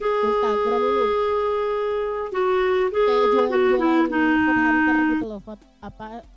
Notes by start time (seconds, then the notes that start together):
0.01 G#4
2.32 F#4
2.91 G#4
3.49 F#4
3.78 E4
4.09 D#4